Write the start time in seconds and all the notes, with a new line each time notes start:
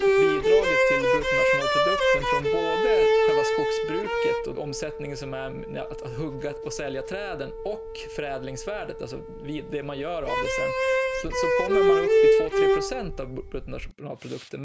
0.00 G4
0.42 A4
0.62 C5
1.01 B4
1.23 C5
1.60 D5
1.99 C5
2.22 B4
2.43 A4
4.04 A#4
4.44 A4
10.27 B4
10.44 C5
11.31 B4
11.68 G4
12.07 A4
12.51 G4